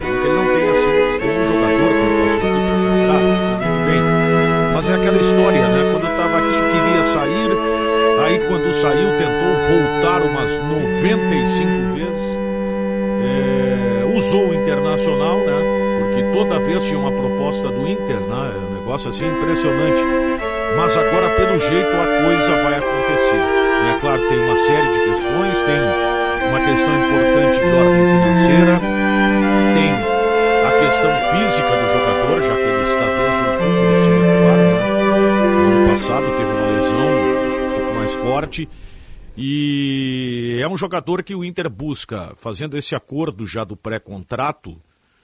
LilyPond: <<
  \new Staff \with { instrumentName = "violin" } { \time 4/4 \tempo 4 = 50 b'4 cis''4 dis''4 e''4 | dis''4 e''4 cis''4 fis''4~ | fis''4 a''4 g''2~ | g''1~ |
g''4 e''4 f''4 g''4 | a''4 g''2 a''4 | g''8 f''2~ f''8 e''4 | d''2 c''2 | }
  \new Staff \with { instrumentName = "violin" } { \time 4/4 fis'8 gis'8 a'2 gis'4 | a'4 b'4 a'2~ | a'2 b'2~ | b'1 |
c''4 cis''4 d''4 c''8 ais'8 | a'4 d''4 c''2 | b'4 c''4 d''4 c''4~ | c''4 b'4 g'2 | }
  \new Staff \with { instrumentName = "viola" } { \time 4/4 dis'4 e'4 fis'4 b4 | fis'4 e'2 d'4~ | d'1~ | d'1 |
e'4 a'2 g'4 | f'2 e'4 f'8 e'8 | d'4 a'4 g'2 | a'4 g'8 f'8 dis'2 | }
  \new Staff \with { instrumentName = "cello" } { \time 4/4 b4 a8 gis8 fis4 e4 | fis4 gis4 a4 d4~ | d4 fis4 g2~ | g1 |
c'4 a4 d'4 e'4 | f'4 ais4 c'4 f4 | g4 a4 b4 c'4 | f4 g4 c'2 | }
>>